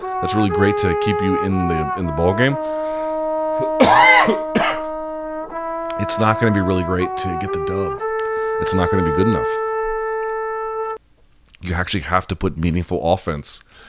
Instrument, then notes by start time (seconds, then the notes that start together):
trombone
0.00 F#4
0.49 G#4
1.50 F#4
2.00 E4
2.49 D#4
5.51 E4
6.99 F#4
7.46 G4
8.00 A4